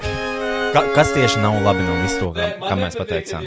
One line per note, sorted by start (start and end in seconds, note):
0.00 0.74 C4
0.00 1.49 G#4
0.00 0.75 D#5
0.00 0.39 G#5
0.40 0.76 F#5
0.74 1.49 C#4
0.74 1.52 C#5
0.74 1.51 F5
1.49 2.26 A#3
1.49 2.24 C#4
1.49 2.26 A#4
1.49 2.26 F#5